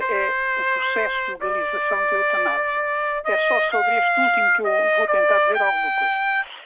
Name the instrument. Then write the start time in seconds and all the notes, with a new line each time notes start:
trumpet
0.00 C5
1.40 D5
3.24 D#5
3.71 F5
4.64 D#5
5.07 D5
5.54 G5